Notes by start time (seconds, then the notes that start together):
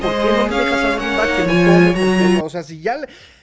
0.00 G#3 G#4 C5 D#5
0.49 C#4 C#5 F5
0.97 A#3 C#4 F#5
1.22 D#4
1.45 F3 F4 G#5
1.94 F#3 F#4 A#5
2.17 F4